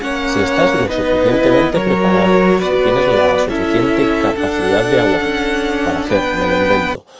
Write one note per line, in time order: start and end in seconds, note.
0.00 0.87 A#3
0.00 0.87 C#4
0.00 0.87 C#5
0.00 0.87 F#5
0.87 1.74 B3
0.87 1.29 D#4
0.87 1.72 B4
0.87 1.76 D#5
1.29 1.73 E4
1.72 2.62 F#3
1.72 3.49 F#4
1.72 2.59 A#4
1.72 2.61 C#5
2.59 3.48 B3
2.59 3.46 B4
2.59 3.47 D5
3.48 4.35 C#4
3.48 4.36 E4
3.48 6.09 A4
3.48 4.36 E5
4.36 5.20 D4
4.36 6.95 D4
4.36 6.09 F#5
5.20 6.07 C#4
6.09 6.95 B3
6.09 6.95 B4
6.09 6.95 G5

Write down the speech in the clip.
Si estás lo suficientemente preparado, si tienes la suficiente capacidad de aguante para hacer, me lo invento,